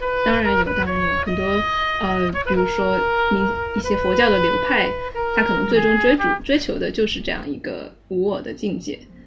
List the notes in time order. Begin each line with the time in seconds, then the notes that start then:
0.00 B4
0.43 A#4
0.65 B4
0.85 C#5
1.26 D#5
2.33 C#5
2.45 B4
2.56 A#4
3.83 B4
5.14 A#4
5.75 G#4
6.18 G4